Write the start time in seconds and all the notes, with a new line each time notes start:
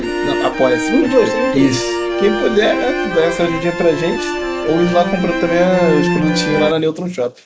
0.00 D4 F4 A#4 A#5
0.52 D#4 G5
1.03 C4 C5 A5
1.56 A#3 F4 D5 A#5
2.09 G5
2.59 C4 E4 C5
2.85 D4 F4
3.09 E4 G4
3.38 C4 E4
3.61 F4 A5
3.89 E4
4.15 D4 D5
4.40 C4
4.67 A#3 G5
4.93 G3
5.16 C4 E4 C5
5.69 F3 F4 A5
6.22 D4 B4 G5
6.47 G3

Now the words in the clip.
aqui. Apoia-se. Dois. Isso. Quem puder, né? Dá essa ajudinha pra gente. Ou indo lá comprando também os produtinhos lá na Neutron Shop.